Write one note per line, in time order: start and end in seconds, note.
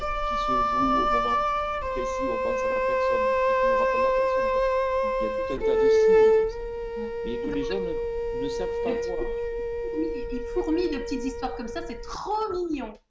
0.00 1.82 D5
1.82 5.57 C5
5.60 6.50 A4
6.50 12.13 A#4